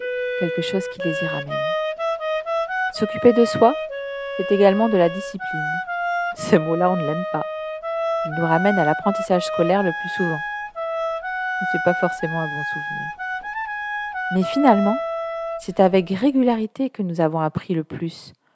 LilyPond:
\new Staff \with { instrumentName = "clarinet" } { \time 4/4 \tempo 4 = 123 b'2 cis''4 dis''4 | e''8 dis''8 e''8 fis''8 dis''2 | cis''2. fis''4 | f''4 dis''2. |
e''4 fis''4. e''8 dis''4 | gis''2 e''4 fis''4~ | fis''4 gis''2 fis''8 gis''16 a''16 | gis''4 fis''8 e''2~ e''8 | }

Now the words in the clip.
quelque chose qui les y ramène. S'occuper de soi, c'est également de la discipline. Ce mot-là, on ne l'aime pas. Il nous ramène à l'apprentissage scolaire le plus souvent. Ce n'est pas forcément un bon souvenir. Mais finalement, c'est avec régularité que nous avons appris le plus